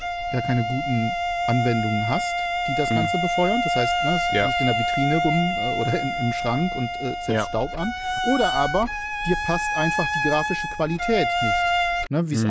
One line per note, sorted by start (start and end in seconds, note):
0.00 7.77 F5
7.77 8.84 F#5
8.86 10.98 G#5
10.98 12.05 F5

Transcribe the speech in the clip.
gar keine guten Anwendungen hast, die das mhm. Ganze befeuern. Das heißt, ne, es ja. liegt in der Vitrine rum äh, oder in, im Schrank und äh, setzt ja. Staub an. Oder aber dir passt einfach die grafische Qualität nicht. Ne, Wie es mhm.